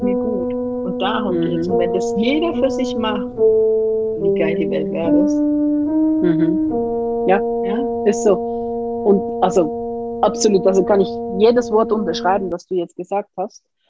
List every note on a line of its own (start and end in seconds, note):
0.00 1.67 B3
1.69 2.52 A#3
2.52 3.35 B3
3.36 4.19 A3
4.19 5.03 G3
5.04 5.85 D4
5.85 6.69 D#4
6.70 12.52 A#3